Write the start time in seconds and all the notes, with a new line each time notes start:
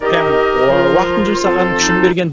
0.00 D#3 G4 A#4 D#5
0.67 F3 F4 C5
1.41 F2 A4
1.78 D#4